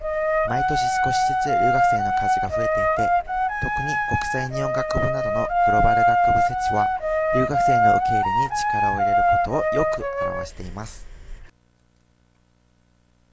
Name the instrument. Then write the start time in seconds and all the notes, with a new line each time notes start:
flute
0.00 D#5
0.47 F#5
1.47 F5
1.97 F#5
2.49 D#5
2.96 F5
3.27 F#5
3.48 G#5
4.50 D#5
5.48 F5
6.48 F#5
6.99 D#5
7.51 F5
7.99 F#5
8.22 A#5
8.50 G#5
8.98 F5
9.49 D#5
9.99 C#5